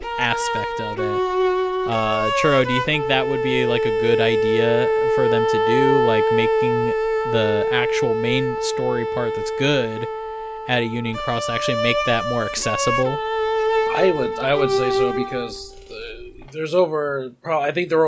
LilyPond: \new Staff \with { instrumentName = "violin" } { \time 4/4 \tempo 4 = 124 ais'2 fis'2 | cis''4. b'8 a'2~ | a'1~ | a'1~ |
a'1~ | a'2. d''4~ | d''2 cis''4 a'4~ | a'2 g'2 | }